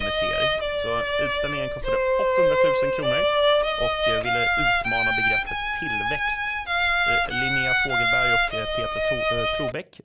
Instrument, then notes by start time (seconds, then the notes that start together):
violin
0.00 D#5
0.60 D5
1.83 C5
3.02 D5
3.63 D#5
4.24 F5
4.83 G5
5.46 G#5
6.66 F5
7.29 F#5
7.89 F5
8.50 D#5